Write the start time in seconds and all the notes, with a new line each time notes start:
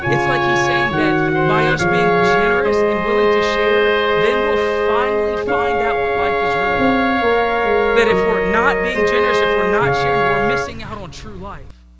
0.00 C#3 F4 C#5 G#5
0.90 D#3 F#4 F#5
1.34 C5
1.78 F3 G#4 C#5 F5
2.20 F#3
2.63 G#3 C5 D#5
5.46 C#4 C#5 F5
6.78 C4
7.20 A#3 A#4
7.63 G#3
8.07 F#3 D#5
8.93 G#3 G#4 C5
9.80 C#3 C#5 F5